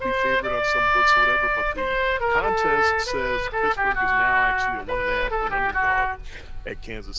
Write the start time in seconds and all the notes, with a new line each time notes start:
0.00 C5
0.43 D5
1.76 C5
2.20 A#4
2.42 A4
3.06 B4
3.52 A4
3.76 G4
3.94 F#4
4.87 B4
5.30 A4
5.50 G4
5.73 F#4